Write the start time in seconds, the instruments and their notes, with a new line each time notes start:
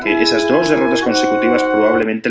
0.00 trombone E4, tuba E4, horn G#4, trumpet G#5
0.55 horn A#4
1.01 tuba D#4, trombone F#4, horn C5
1.09 trumpet F#5